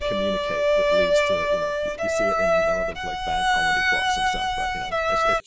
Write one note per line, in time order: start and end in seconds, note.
0.00 1.97 D5
1.98 2.95 E5
2.95 4.91 F#5
4.91 5.40 E5